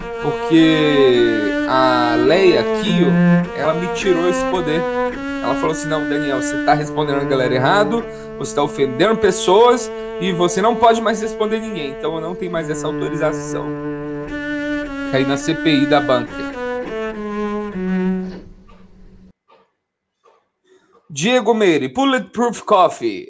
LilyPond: \new Staff \with { instrumentName = "cello" } { \time 4/4 \tempo 4 = 105 ais4 c'4 d'4 dis'4 | a4 f4 ais4 c'4 | b4 cis'4 d'2 | d2 a2~ |
a1~ | a2 d2~ | d4 d'4 cis'4 d'4~ | d'8 cis'8 b8 a8 gis4 fis4 | }